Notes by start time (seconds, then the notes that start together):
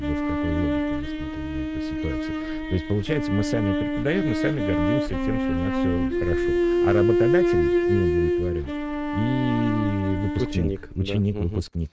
0.00 D4
1.02 D#4
3.06 D4
4.05 D#4
4.57 D4
5.11 C4
6.10 F4
8.64 D4